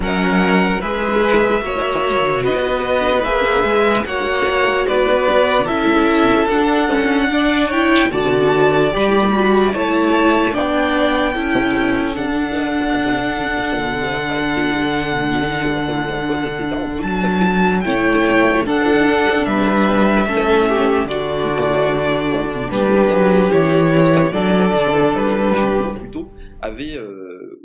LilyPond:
<<
  \new Staff \with { instrumentName = "violin" } { \time 4/4 \tempo 4 = 74 fis''4 e''2 dis''4 | e''4 fis''4 d''4 e''4 | fis''4. g''8 a''4 b''4 | a''4 g''2 fis''4~ |
fis''1~ | fis''4 a''4 g''4 fis''4 | e''2 d''2 | b'4 cis''4 d''4 b'4 | }
  \new Staff \with { instrumentName = "violin" } { \time 4/4 ais'4 b'4 cis''4 b'4~ | b'4 cis''4 b'4 a'4~ | a'4 d''8 cis''8 d''2 | cis''4 d''4 a'2~ |
a'1~ | a'2 cis''4 a'4 | b'4 a'8 g'8 fis'2 | g'2 a'4. g'8 | }
  \new Staff \with { instrumentName = "viola" } { \time 4/4 cis'4 gis'4 fis'2 | gis'4 fis'2 e'4 | d'8 cis'8 d'8 e'8 fis'4 g'8 fis'8 | e'4 d'4 e'4 d'4~ |
d'1~ | d'2 e'4 d'4~ | d'4 cis'4 d'2~ | d'4 e'4 d'2 | }
  \new Staff \with { instrumentName = "cello" } { \time 4/4 fis4 gis4 ais4 b4 | ais8 gis8 ais4 b4 cis'4 | d'2 d4 g4 | a4 b4 cis'4 d'4~ |
d'4 d2.~ | d4 fis4 a4 d'4 | g4 a4 d2 | g8 fis8 e4 fis8 d8 g4 | }
>>